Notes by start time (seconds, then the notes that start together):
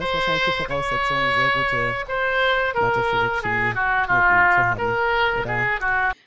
0.00 C5
0.68 C#5
2.08 C5
2.74 A#4
3.42 G#4
3.74 F#4
4.07 F4
4.78 A#4
5.47 G#4
5.80 F#4